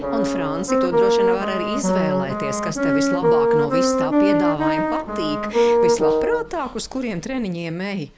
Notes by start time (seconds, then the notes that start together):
0.00 C#3
0.67 C4
0.91 A#3
1.40 G#3
1.82 F#3
2.27 G#3
2.74 C#4
3.21 A#3
3.68 C4
4.10 D4
4.58 D#4
5.07 G#3
5.52 A#3
5.97 D#3